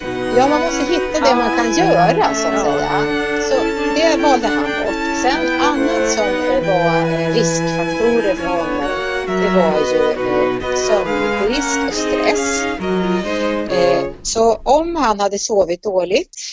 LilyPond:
<<
  \new Staff \with { instrumentName = "violin" } { \time 4/4 \tempo 4 = 136 fis''2. gis''4~ | gis''4 e''4 fis''2 | a''4. g''8 fis''8 g''8 a''4 | g''4 fis''2 g''4 |
gis''1 | fis''4 e''4 dis''4 b'4 | dis''4 f''4 fis''4 dis''4 | f''4 dis''2 cis''4 | }
  \new Staff \with { instrumentName = "violin" } { \time 4/4 b'1~ | b'4 a'2.~ | a'1 | b'4 c''4 b'2~ |
b'2. cis''4~ | cis''4 ais'4 b'4 fis'4 | b'2 ais'4 gis'4~ | gis'4 ais'4 c''4 gis'4 | }
  \new Staff \with { instrumentName = "viola" } { \time 4/4 dis'4. e'8 fis'8 dis'8 e'4~ | e'4 cis'4 d'2 | e'8 d'8 e'4 d'4 e'4~ | e'2 dis'4 e'4~ |
e'1 | fis'2. dis'4 | fis'4 gis'4 cis'4 dis'4 | cis'8 dis'8 fis'8 f'8 dis'4 f'4 | }
  \new Staff \with { instrumentName = "cello" } { \time 4/4 b,4 b8 cis'8 dis'8 b8 e'4 | e4 a4 d4 d'4 | cis'2 d'4 cis'4 | b4 a4 b4 e4~ |
e2 e'8 dis'8 cis'8 b8 | ais4 fis4 b4 b,4 | b8 ais8 gis4 ais4 c'4 | cis'4 fis4 gis4 cis4 | }
>>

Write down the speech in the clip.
Ja, man måste hitta det ja. man kan göra så att ja. säga. Så det valde han bort. Sen mm. annat som eh, var eh, riskfaktorer för honom, det var ju sömnbrist och stress. Okay. Så om han hade sovit dåligt